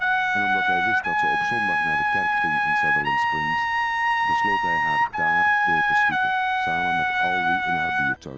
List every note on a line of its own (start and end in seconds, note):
0.00 1.02 F#5
1.03 3.04 G#5
3.04 5.08 A#5
5.12 6.11 G#5
6.11 8.14 F#5